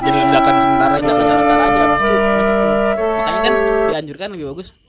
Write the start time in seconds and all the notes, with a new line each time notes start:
0.00 C#4 E4 E5 G5
0.99 D4 A4 D5 F5
1.97 G3 A#4 E5
2.95 A3 A4 C#5
3.44 G4